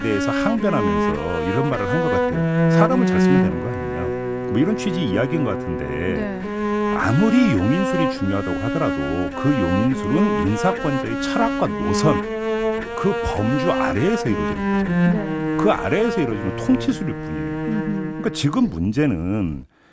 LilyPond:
\new Staff \with { instrumentName = "cello" } { \time 4/4 \tempo 4 = 103 cis'4 gis4 ais4 b4 | e4 fis4 b,2~ | b,2. gis4 | cis'4 c'4 cis'2 |
c'4 gis4 ais8 c'8 cis'4 | gis4 a4 ais4 c'4 | ais8 gis8 g8 f8 dis4 ais4 | ais,4 dis2. | }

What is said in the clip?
대해서 항변하면서 이런 말을 한것 같아요. 사람을 잘 쓰면 되는 거 아니냐. 뭐 이런 취지 이야기인 것 같은데 네. 아무리 용인술이 중요하다고 하더라도 그 용인술은 인사권자의 철학과 노선 그 범주 아래에서 이루어지는 거잖아요. 네. 그 아래에서 이루어지는 통치술일 뿐이에요. 음흠. 그러니까 지금 문제는